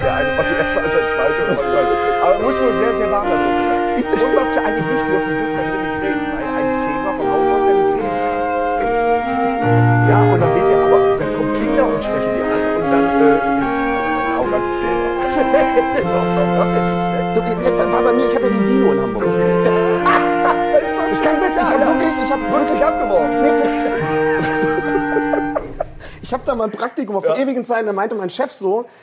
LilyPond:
<<
  \new Staff \with { instrumentName = "flute" } { \time 4/4 \tempo 4 = 75 g''2 f''4 dis''4 | f''4 g''2. | gis''4 g''4 f''2~ | f''4 dis''4 c''8 cis''8 dis''4 |
f''4 g''4 gis''4 g''4 | f''2 d''4 ais'4 | c''4 f''4 g''2 | f''2 g''2 | }
  \new Staff \with { instrumentName = "viola" } { \time 4/4 dis''2 c''2 | ais'1 | c''4 g'4 c''4 ais'4~ | ais'8 gis'8 g'4 dis'4 gis'4~ |
gis'4 cis''4 c''2~ | c''2 ais'2 | a'4 ais'2 c''4~ | c''4 ais'2. | }
  \new Staff \with { instrumentName = "clarinet" } { \time 4/4 c''4 ais'4 gis'4 g'4 | f'4 dis'2.~ | dis'2.~ dis'8 c'8 | d'4 ais4 gis4. dis'8 |
cis'4. dis'16 e'16 f'4~ f'16 e'8. | a'2 f'4 g'4 | f'2 dis'2~ | dis'4 d'4 dis'4 d'4 | }
  \new Staff \with { instrumentName = "double bass" } { \time 4/4 c'8 d'8 dis'4 f'4 c'4 | d'4 dis'4 dis4 dis'8 d'8 | c'4 ais4 gis4 ais4 | ais,4 dis4 gis8 ais8 c'4 |
cis'4 ais4 gis8 ais8 c'4 | f2 ais4 g4 | f4 d'4 dis'4 c'4 | gis4 ais4 dis2 | }
>>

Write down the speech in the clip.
Der eine macht die erste, als der zweite oder was ich weiß. Aber muss wohl sehr, sehr warm darunter sein. Und was sie eigentlich nicht dürfen, die dürfen da drin nicht reden, weil ein Zebra von Haus aus ja nicht reden kann. Ja, und dann wird ihr, aber dann kommen Kinder und sprechen die an und dann, äh, den, was ein arrogantes Zebra. Was? warum, warum sagt der nichts, ne? Du, äh, war bei mir, ich habe ja den Dino in Hamburg gespielt. Das ist, doch Das ist kein Witz, ich habe wirklich, ich habe wirklich wirklich, abgeworfen. nee, für, ich habe da mal ein Praktikum auf ewigen Zeiten, da meinte mein Chef so,